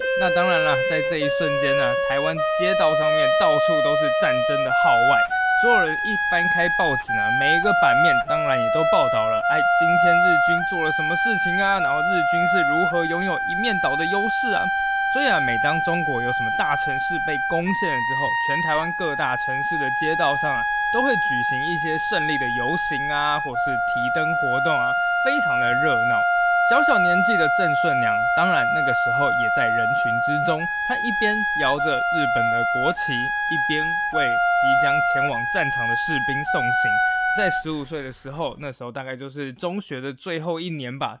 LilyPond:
\new Staff \with { instrumentName = "clarinet" } { \time 4/4 \tempo 4 = 51 c''4 cis''4 dis''2 | f''8 fis''8 gis''4 g''8 f''8 e''4 | f''4 g''4 f''4 g''4~ | g''2. ais''4 |
gis''1 | f''1~ | f''2 gis''4 f''4 | gis''4 f''4 gis''4 fis''4 | }